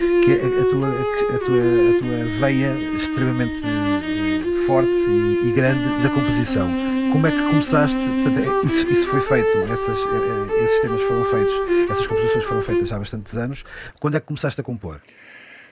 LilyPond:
\new Staff \with { instrumentName = "viola" } { \time 4/4 \tempo 4 = 149 f'4 fis'4 gis'4. fis'8 | f'4 dis'2.~ | dis'4 d'4 dis'4 f'4~ | f'2 d'2 |
c'2 d'4 c'4~ | c'4 g'8 e'8 f'8 g'8 a'4 | g'2 a'4 g'4~ | g'4 f'8 g'8 a'4 g'8 f'8 | }